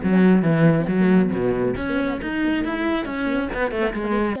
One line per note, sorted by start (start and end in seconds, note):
0.03 0.42 F#3
0.42 0.85 E3
0.87 1.31 F#3
1.31 1.75 B2
1.76 2.20 C#4
2.21 2.64 D#4
2.64 3.05 E4
3.05 3.49 C#4
3.53 3.71 B3
3.71 3.93 A3
3.93 4.36 G#3